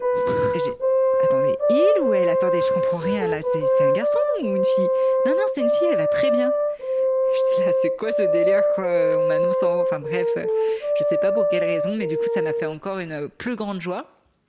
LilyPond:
\new Staff \with { instrumentName = "horn" } { \time 4/4 \tempo 4 = 150 b'2 c''2 | d''4 c''2~ c''8 b'8 | a'8 b'8 c''4 d''4 c''4~ | c''2 d''2~ |
d''4 c''2. | d''2 c''2~ | c''4 ais'4 a'4 d''4~ | d''2 ais'2 | }